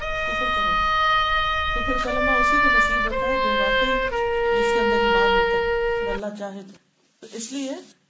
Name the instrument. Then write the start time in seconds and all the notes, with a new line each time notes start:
oboe
0.00 D#5
2.06 D5
3.10 C5
4.11 A#4